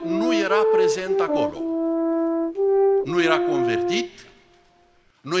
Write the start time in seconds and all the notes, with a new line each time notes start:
0.00 E4
0.47 A4
1.05 G4
1.27 D4
1.55 E4
2.55 G4
3.07 F4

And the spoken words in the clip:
nu era prezent acolo. Nu era convertit, nu